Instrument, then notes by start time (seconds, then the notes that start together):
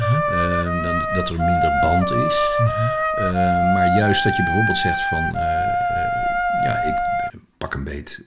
flute
0.00 D5
0.64 D#5
1.38 F5
2.00 D5
2.65 D#5
3.33 F5
4.00 G5
5.33 F5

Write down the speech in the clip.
Ehm, dan, dat er minder band is. Ehm, maar juist dat je bijvoorbeeld zegt van... eh, eh, ja, ik pak een beet.